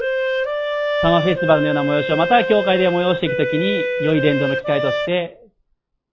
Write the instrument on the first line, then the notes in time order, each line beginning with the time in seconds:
clarinet
0.00 C5
0.45 D5
1.36 C5
3.24 B4
4.14 C5
4.63 D5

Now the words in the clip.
サマーフェスティバルのような催しをまた教会で催していくときに、良い伝道の機会として、